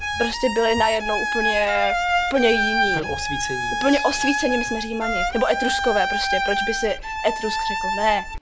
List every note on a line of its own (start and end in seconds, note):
0.00 0.32 G#5
0.32 0.99 A#5
0.99 1.66 G#5
1.67 2.33 F5
2.34 3.01 G5
3.02 5.00 G#5
5.00 5.32 F5
5.32 6.98 G5
7.02 8.35 A5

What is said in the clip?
prostě byli najednou úplně, úplně jiní. Úplně osvícení. Úplně osvícení, my jsme římani. Nebo etruskové prostě. Proč by si etrusk řekl, ne,